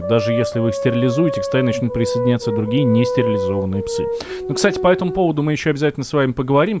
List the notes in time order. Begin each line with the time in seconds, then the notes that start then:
0.00 D5
0.52 C#5
1.86 B4
2.40 A#4
2.64 B4
3.71 A#4
4.26 F#4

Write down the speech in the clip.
Даже если вы их стерилизуете, к стае начнут присоединяться другие нестерилизованные псы. Ну, кстати, по этому поводу мы еще обязательно с вами поговорим.